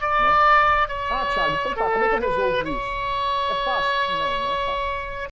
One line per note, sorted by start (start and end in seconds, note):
0.00 0.88 D5
0.88 1.76 C#5
1.76 2.20 A4
2.20 2.64 B4
2.64 5.29 C#5